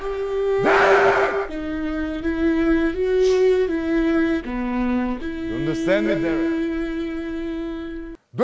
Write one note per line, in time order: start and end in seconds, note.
0.00 1.48 G4
1.48 2.22 D#4
2.22 2.94 E4
2.94 3.68 F#4
3.68 4.42 E4
4.44 5.19 B3
5.21 8.15 E4